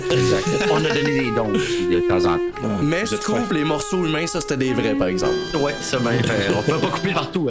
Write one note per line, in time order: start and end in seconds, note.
0.00 0.42 F#4
0.42 0.83 G#4
0.83 1.24 A#4
1.24 1.45 G#4
1.45 1.66 F#4
1.66 2.51 F4
2.53 4.64 G#4
4.65 5.07 C#4
5.07 5.49 F#4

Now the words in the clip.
Exact. On a donné des dons aussi de temps en temps. Mais je coupe fin. les morceaux humains, ça, c'était des vrais, par exemple. Ouais, ça, ben, on peut pas couper partout.